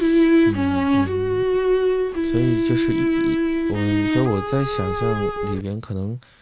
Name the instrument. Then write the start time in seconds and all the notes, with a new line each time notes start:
viola
0.00 E4
0.54 C#4
1.06 F#4
2.15 E4
3.74 D#4
4.25 G#4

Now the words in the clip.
嗯嗯，所以就是一一我，所以我在想象里边可能